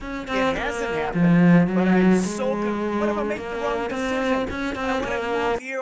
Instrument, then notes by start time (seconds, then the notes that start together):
cello
0.00 C#4
0.27 C4
0.57 A#3
1.14 F3
1.67 F#3
2.24 G#3
3.36 A#3
3.90 C4
4.50 C#4
4.75 C4
5.03 A#3